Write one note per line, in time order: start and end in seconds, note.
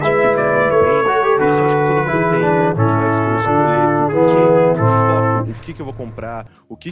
0.00 0.68 G#3
0.00 1.05 E4
0.00 1.05 B4
0.00 0.35 E5
0.36 0.70 D5
0.69 1.37 A3
0.69 1.38 C#5
1.06 1.23 F#4
1.06 2.08 A4
1.23 1.39 G4
1.37 2.05 D3
1.37 2.06 F#4
1.37 2.76 B4
2.06 2.75 E3
2.06 2.40 E4
2.06 2.77 G#4
2.41 2.75 D4
2.75 3.44 A2
2.75 3.43 C#4
2.75 3.43 E4
2.75 4.08 A4
3.43 4.12 D3
3.43 4.12 D4
3.43 4.10 F4
4.08 4.79 E3
4.08 4.78 B3
4.08 5.47 E4
4.08 4.76 G#4
4.77 5.47 A2
4.77 5.46 C4
4.77 5.45 A4